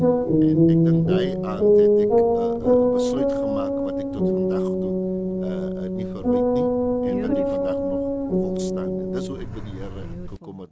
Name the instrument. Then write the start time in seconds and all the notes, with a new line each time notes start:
tuba
0.00 B3
0.29 D#3
0.54 E3
1.08 F#3
1.58 G#3
2.10 A#3
2.64 B3
3.16 C#4
4.18 F#3
6.24 B3
7.28 C#4
8.29 F#3